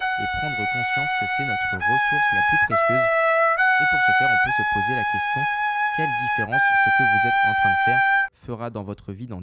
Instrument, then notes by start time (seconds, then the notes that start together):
trumpet
0.00 F#5
1.79 G#5
2.70 E5
3.57 F#5
4.46 G#5
6.51 G5